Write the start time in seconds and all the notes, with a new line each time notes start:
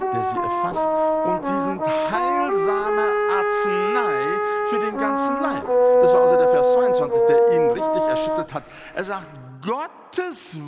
0.00 F#4
0.35 F4
0.73 D#4
1.41 C#4
1.79 D#4
2.12 F4
2.47 G4
2.83 G#4
4.93 C#4
5.66 B3
7.07 A#3
7.76 D#4